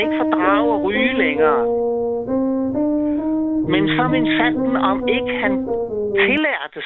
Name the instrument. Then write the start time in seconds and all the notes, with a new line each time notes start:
tuba
0.01 D#4
0.43 D4
0.94 C4
1.35 A#3
2.27 C4
2.74 D4
3.17 D#4
3.64 D#3
4.08 D#4
4.55 C4
5.00 B3
5.43 C4
5.67 A#3
5.89 G#3
6.10 G3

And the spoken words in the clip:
ikke fordrage at ryge længere. Men så min fanden om ikke han tillærte